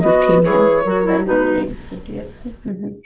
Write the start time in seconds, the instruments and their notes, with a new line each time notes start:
0.00 bassoon B3, clarinet F#4, flute D#5, horn D#5
0.21 horn B4
0.41 bassoon E3, clarinet G#4, flute C#5
0.83 bassoon F#3, clarinet F#4, horn A#4
1.03 clarinet E4
1.24 bassoon B2, clarinet D#4, horn F#4, flute B4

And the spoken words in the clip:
System her. Können, leben zu dürfen. Mhm.